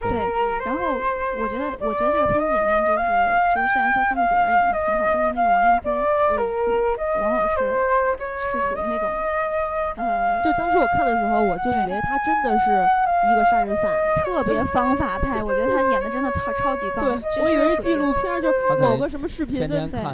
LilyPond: \new Staff \with { instrumentName = "flute" } { \time 4/4 \tempo 4 = 101 ais'4 c''2 d''4 | dis''4 f''4 g''4 f''4 | dis''4 f''8. d''4 ais'4 dis''16~ | dis''8. c''4 cis''4 dis''4~ dis''16~ |
dis''8. f''2~ f''8. fis''8 | gis''4 fis''4 f''4 dis''4 | cis''2 c''4 cis''4~ | cis''4 dis''4 cis''4 c''4 | }